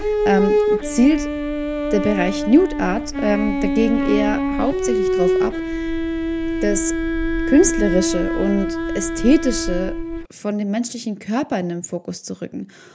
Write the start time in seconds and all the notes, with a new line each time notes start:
0.00 G#4
0.80 D4
3.13 C#4
4.70 F#4
5.51 E4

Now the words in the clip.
ähm, zielt der Bereich Nude Art ähm, dagegen eher hauptsächlich darauf ab, das Künstlerische und Ästhetische von dem menschlichen Körper in den Fokus zu rücken.